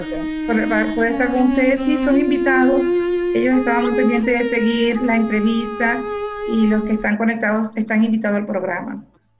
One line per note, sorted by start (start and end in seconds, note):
0.00 1.06 D#4
1.06 1.76 C#4
1.76 2.10 C4
2.10 3.51 F4
3.51 4.22 G#4
4.23 4.93 A#4
4.94 7.06 G#4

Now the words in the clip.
poder, poder, estar con ustedes. Sí, son invitados, ellos estaban muy pendientes de seguir la entrevista y los que están conectados están invitados al programa.